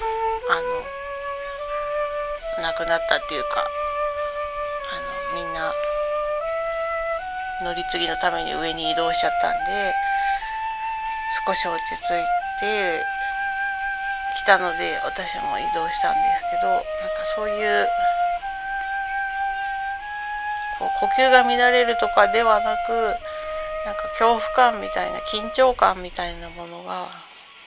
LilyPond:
\new Staff \with { instrumentName = "flute" } { \time 4/4 \tempo 4 = 75 a'8 b'8 cis''4 d''4 e''4 | d''2 cis''4 d''4 | e''4 fis''2 f''4 | g''4 a''2 f''8 g''8~ |
g''2. gis''4 | g''8 f''8 dis''4 f''4 g''4~ | g''4 gis''4 g''4 f''4~ | f''4 dis''2. | }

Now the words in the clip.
あのなくなったっていうかあのみんな乗り継ぎのために上に移動しちゃったんで少し落ち着いてきたので私も移動したんですけどなんかそういうこう呼吸が乱れるとかではなくなんか恐怖感みたいな緊張感みたいなものが